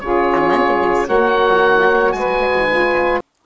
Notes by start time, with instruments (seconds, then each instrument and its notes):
0.00 bassoon C#3, saxophone F4 G#4, oboe C#5
1.06 bassoon A#3, saxophone F#4 C#5, oboe F#5
2.11 bassoon G#3, oboe G#5
2.18 saxophone B4
2.69 saxophone F4